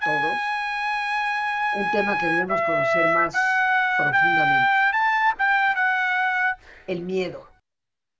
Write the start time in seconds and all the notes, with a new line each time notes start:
0.00 G#5
2.48 E5
3.33 F#5
4.12 G5
4.92 A5
5.38 G5
5.75 F#5